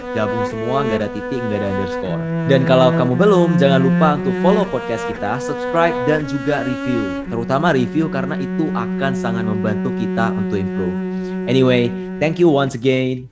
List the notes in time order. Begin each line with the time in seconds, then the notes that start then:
0.00 B3
0.50 A3
1.01 B3
2.07 E3
3.13 F3
4.15 F#3
4.63 A#3
5.16 B3
6.20 C#4
7.25 F#3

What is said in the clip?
Gabung semua, nggak ada titik, nggak ada underscore. Dan kalau kamu belum, jangan lupa untuk follow podcast kita, subscribe, dan juga review. Terutama review karena itu akan sangat membantu kita untuk improve. Anyway, thank you once again.